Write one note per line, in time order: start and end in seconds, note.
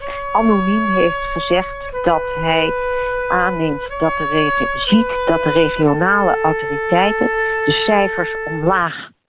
0.00 1.92 C#5
1.92 3.89 B4
3.89 4.87 C#5
4.87 5.85 B4
5.86 8.81 A4